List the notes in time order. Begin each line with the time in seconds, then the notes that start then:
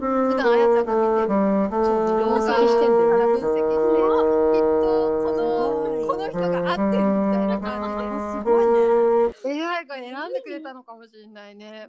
0.00 C4
0.42 A#3
0.85 A3
1.27 G3
1.69 A3
2.54 A#3
3.40 D#3
6.32 F3
6.75 G3
7.61 G#3
8.44 A#3